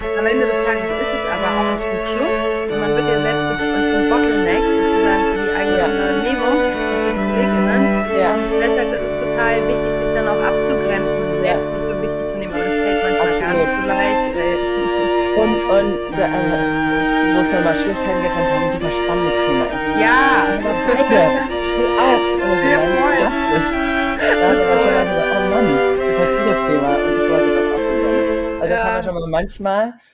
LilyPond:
<<
  \new Staff \with { instrumentName = "violin" } { \time 4/4 \tempo 4 = 67 e''2. fis''4~ | fis''4 a''4 fis''2 | e''4. d''2~ d''8~ | d''2 f''4 g''8 a''8 |
ais''2 g''2 | a''4 ais''4 g''4 a''4 | ais''4 a''8 g''16 a''8. g''8 f''4 | g''8 f''8 e''4 d''4 c''4 | }
  \new Staff \with { instrumentName = "violin" } { \time 4/4 cis''4 d''4 cis''4 d''4 | a'2. b'4~ | b'4 a'4 fis'2~ | fis'2 a'4 c''4 |
d''2 ais'2 | c''4 d''4 ais'4 c''4 | d''4 c''4 e''4 d''4~ | d''4 c''4 a'2 | }
  \new Staff \with { instrumentName = "viola" } { \time 4/4 a'4 b'4 a'2 | d'4 e'4 d'2~ | d'4 cis'4 a2~ | a2 d'4 dis'4 |
f'2 dis'2~ | dis'4 f'4 dis'2 | f'2 e'4 a'4 | g'2 f'4 e'4 | }
  \new Staff \with { instrumentName = "cello" } { \time 4/4 a4. gis8 a4 d4 | d'4 cis'4 d'8 cis'8 b8 a8 | g4 a4 d2~ | d2 d'4 c'4 |
ais2 dis4 dis'8 d'8 | c'4 ais4 dis'8 d'8 c'4 | ais4 f'8 e'8 cis'16 d'16 cis'8 d'8 c'8 | b4 c'4 d'4 a4 | }
>>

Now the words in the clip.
Am Ende des Tages ist es aber auch ein Trugschluss und man wird ja selbst so, zum Bottleneck sozusagen für die eigene ja. Unternehmung und für die KollegInnen. Ja. Und deshalb ist es total wichtig, sich dann auch abzugrenzen und sich selbst nicht so wichtig zu nehmen. Aber das fällt manchmal Absolut. gar nicht so leicht. Äh. Und, und da, also, wo es dann mal Schwierigkeiten gibt, wenn es halt ein super spannendes Thema ist. Und ja. So, beide. Ich will auch. Und das so, nein, du darfst nicht. Da haben wir dann schon mal gesagt, oh Mann, jetzt hast du das Thema und ich wollte doch auch so gerne. Also das ja. haben wir schon mal manchmal.